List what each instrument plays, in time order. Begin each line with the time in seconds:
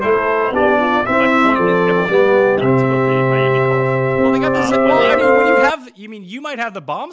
0.00 tuba A3, trombone E4, horn A4, trumpet C5
0.51 tuba B3, trombone D4, horn G4, trumpet D5
0.79 horn F4
1.05 trombone C4, tuba C4, horn E4, trumpet E5
1.55 tuba F3, horn A4, trumpet D5
2.09 tuba G3, trombone B3, horn G4
2.59 tuba C3, trombone C4, trumpet E5
4.16 tuba C4
4.43 trumpet D5
4.68 trombone G4, horn C5, trumpet E5
4.94 tuba A#3
5.19 tuba A3, trombone C4, trumpet F5